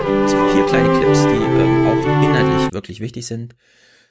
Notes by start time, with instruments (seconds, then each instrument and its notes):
0.00 double bass G3, viola D4, violin G4, flute B4
0.39 double bass F#3
0.68 double bass E3, viola C4, flute C5
1.02 double bass D3, viola D4, flute B4
1.38 double bass C3, viola E4, flute A4
2.03 double bass D3, viola D4, violin F#4
2.37 viola C4